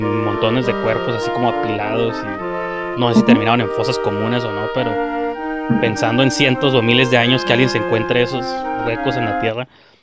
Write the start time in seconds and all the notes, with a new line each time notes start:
0.00 A#3 F4 A#4 D5
0.31 A3
0.58 G3 G4 D#5
0.88 F3
1.14 D#3 F4
1.20 F5
1.49 D3
1.78 C3 D#4 D#5
1.93 G4
2.07 D#4 A4
2.24 G4
2.37 F3 F4 A4
2.97 A#3 A#4 D5
3.55 D#3 G4 D#5
4.74 A#3 D4 F5
5.34 D#4 G5
5.93 D4
6.52 C4 C5
6.85 A#3
7.10 G#3 F4 G#5
7.44 G3
7.74 F3
8.30 C4 G5
8.59 D#4 A#4
8.90 C#4 G#4 F5
9.20 C4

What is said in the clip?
montones de cuerpos así como apilados y no sé si terminaron en fosas comunes o no, pero pensando en cientos o miles de años que alguien se encuentre esos huecos en la tierra,